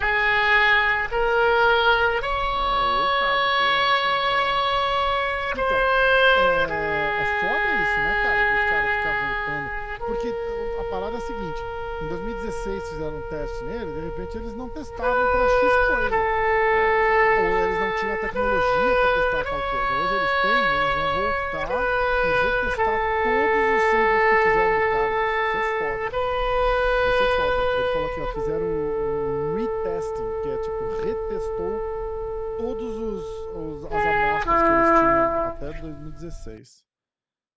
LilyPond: \new Staff \with { instrumentName = "oboe" } { \time 4/4 \tempo 4 = 54 gis'4 ais'4 cis''2~ | cis''4 c''4 gis'2~ | gis'4 ais'2.~ | ais'4. b'4 a'4.~ |
a'8 b'4 cis''2 b'8~ | b'8 a'2. b'8~ | b'4. a'2~ a'8~ | a'2~ a'8 gis'8 e'4 | }